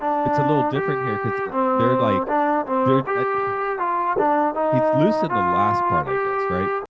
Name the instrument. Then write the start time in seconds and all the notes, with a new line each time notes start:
trombone
0.00 D4
0.74 G4
1.51 C4
2.28 D4
2.66 C4
3.06 G4
3.78 F4
4.18 D4
4.54 D#4
5.29 F4
6.06 G4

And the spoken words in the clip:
it's a little different here because they're like they're. Uh, he's lucid in the last part, I guess, right?